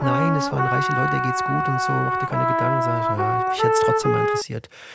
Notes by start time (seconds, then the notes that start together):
0.00 C#4
0.58 F#4
2.32 E4
3.17 F#4
3.58 A4
4.03 G#4